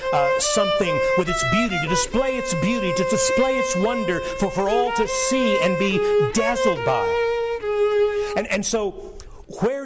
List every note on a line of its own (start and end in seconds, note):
0.00 0.41 C5
0.41 0.83 D5
0.83 1.25 C5
1.26 1.68 E5
1.69 1.85 F5
1.85 2.06 B4
2.12 4.65 C5
4.65 4.86 G#4
4.86 5.05 A#4
5.05 5.90 C5
5.91 6.33 G#4
6.35 6.54 C#5
6.54 6.75 C5
6.75 7.60 A#4
7.60 8.44 G#4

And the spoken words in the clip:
uh, something with its beauty, to display its beauty, to display its wonder for, for all to see and be dazzled by. And, and so, where